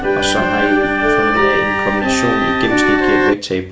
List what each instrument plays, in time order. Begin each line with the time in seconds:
0.00 tuba G3, cello D4, oboe B4, clarinet G5
0.35 tuba F#3, oboe C5
0.68 tuba G3, oboe D5
1.01 tuba A3
1.35 tuba G3, cello G4, clarinet A#5
2.00 tuba C4, oboe D#5, clarinet A5
2.67 tuba D4, cello F#4, oboe D5
2.99 oboe C5